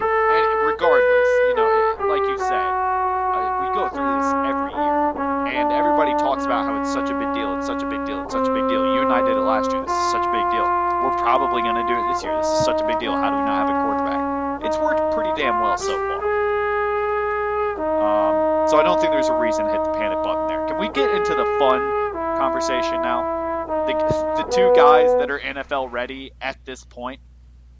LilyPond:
\new Staff \with { instrumentName = "trombone" } { \time 4/4 \tempo 4 = 76 a'4 b'4 a'8 g'8 fis'4~ | fis'4 cis'4 d'8 cis'8 d'4 | cis'2~ cis'8 c'4.~ | c'8 f'2. dis'8~ |
dis'8 cis'2 dis'4 f'8 | g'8 gis'2 dis'4.~ | dis'2~ dis'8 gis'4. | e'2 dis'4 b4 | }